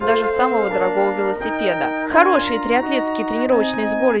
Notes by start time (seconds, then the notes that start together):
0.00 A3 F4 C5 F5
0.33 C4
0.70 A#3 D4 A#4
1.39 D#4 G5
2.09 D4 F4 G#5
2.44 A#5
2.77 D#4 F#4 D#5
3.48 C4 D#4 G#5